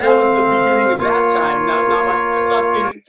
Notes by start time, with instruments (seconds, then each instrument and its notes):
0.00 tuba A3, trombone C4, horn C5, trumpet F5
0.98 tuba A#3, trombone F4, horn A#4, trumpet C#5